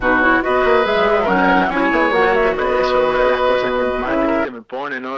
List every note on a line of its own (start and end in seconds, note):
0.00 0.41 B2
0.00 0.22 D#4
0.00 0.43 F#4
0.00 0.20 B4
0.20 0.42 E4
0.20 0.41 C#5
0.42 0.64 B3
0.42 0.83 F#4
0.42 1.23 B4
0.42 0.85 D#5
0.64 0.85 A#3
0.83 1.28 G#3
0.83 1.25 G#4
0.83 1.27 E5
1.23 1.68 F#3
1.23 1.68 C#4
1.23 1.66 A#4
1.23 1.70 F#5
1.68 1.89 C#4
1.68 2.11 E4
1.68 2.55 C#5
1.68 2.12 G#5
1.90 2.11 B3
2.11 2.53 A#3
2.11 4.03 F#4
2.11 2.34 F#5
2.34 2.55 E5
2.56 3.61 B3
2.56 4.26 B4
2.56 4.05 D#5
3.61 4.03 B2
4.04 4.45 C#3
4.04 4.45 E4
4.04 4.45 E5
4.26 4.45 A#4